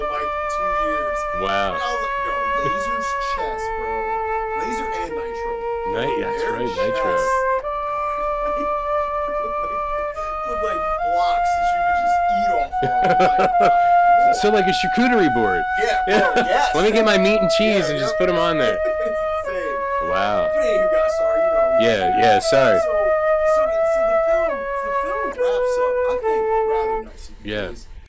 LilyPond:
\new Staff \with { instrumentName = "flute" } { \time 4/4 \tempo 4 = 71 d''2 cis''2 | a'2 ais'2 | c''4 d''2. | dis''4 f''2 fis''4 |
f''4 fis''2. | e''4 dis''2 cis''4 | dis''4 e''4 fis''8 e''8 dis''4 | e''4 cis''4 b'4 a'4 | }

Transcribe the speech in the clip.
in like two years. Wow, like, yo, laser's chest, bro. Laser and nitro. Night. Yeah, that's Their right, Nitro. like, look like look like blocks that you could just eat off of. Like, So, like a charcuterie board. yeah, bro, oh, yes. Let me get my meat and cheese Yeah, and yep. just put them on there. it's insane. Wow. But anywho, guys, sorry, you know. we Yeah, yeah. Sorry. So, so, so the film, the film wraps up, I think, rather nicely Yeah. because,